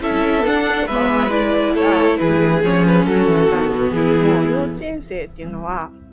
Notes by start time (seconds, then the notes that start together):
0.00 C#4 E4 A4 E5
0.45 D4 F#5
0.86 G#3 B3 B4 E5
1.30 E4 D5
1.73 A3 A4 C#5
2.17 E3 G#4 B4
2.63 F3 C#4 C#5
2.86 B4
3.05 F#3 F#4 A4
3.26 E3
3.50 D#3 B3
3.72 B2
3.89 E3 E4 G#4